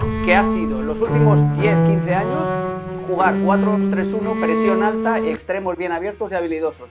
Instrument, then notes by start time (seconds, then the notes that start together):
double bass
0.00 A3
1.08 D3
1.61 E3
2.12 F#3
3.22 G3
4.27 A3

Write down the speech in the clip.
que ha sido los últimos 10, 15 años jugar 4-2-3-1, presión alta, extremos bien abiertos y habilidosos.